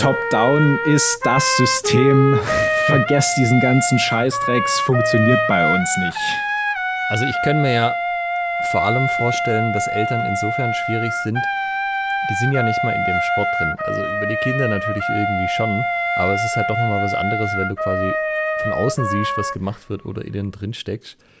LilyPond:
\new Staff \with { instrumentName = "trumpet" } { \time 4/4 \tempo 4 = 98 ais'2 c''4 gis'4 | dis''4 f''2 cis''4 | dis''4 f''8 fis''8 gis''4 fis''4 | f''1~ |
f''2~ f''8 g''4.~ | g''8 f''2 dis''4.~ | dis''8 f''2.~ f''8~ | f''4 dis''2 cis''4 | }